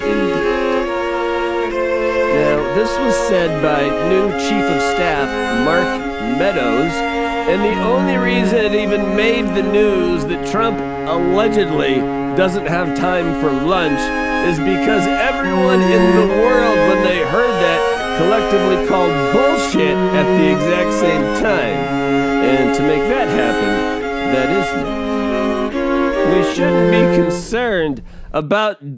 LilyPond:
<<
  \new Staff \with { instrumentName = "violin" } { \time 4/4 \tempo 4 = 70 cis''2 c''4 cis''4 | dis''4 f''4 fis''4 f''4~ | f''4 dis''2. | f''1 |
gis''4 f''4 ais''4 gis''4 | fis''2 f''4 dis''4~ | dis''8 f''16 fis''16 f''2 fis''4 | f''4 dis''4 cis''4 c''4 | }
  \new Staff \with { instrumentName = "violin" } { \time 4/4 gis'4 ais'4 c''4 ais'4 | gis'1 | ais'2 gis'2~ | gis'1~ |
gis'2 cis''4 c''4 | cis''4 dis''4 cis''4 ais'4 | c''4 gis'2.~ | gis'4. fis'8 f'8 g'8 a'4 | }
  \new Staff \with { instrumentName = "viola" } { \time 4/4 f'1 | dis'4 cis'4 gis4 cis'4~ | cis'2 c'2 | cis'1 |
dis'4 cis'4 fis'8 f'8 dis'4 | ais'4 gis'2 fis'4 | dis'4 cis'2 dis'4 | cis'4 c'4 cis'8 dis'8 f'4 | }
  \new Staff \with { instrumentName = "cello" } { \time 4/4 cis'8 c'8 ais4 a4 ais4 | c'4 cis'4 c'4 cis'4 | ais4 fis4 gis2 | cis2. cis'4 |
c'4 cis'4 fis4 gis4 | ais4 c'4 cis'4 fis4 | gis4 cis4 cis'4 c'4 | cis'4 gis4 ais4 f4 | }
>>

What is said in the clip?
indeed. Now, this was said by new Chief of Staff Mark Meadows, and the only reason it even made the news that Trump allegedly doesn't have time for lunch is because everyone in the world, when they heard that, collectively called bullshit at the exact same time. And to make that happen, that is news. We shouldn't be concerned about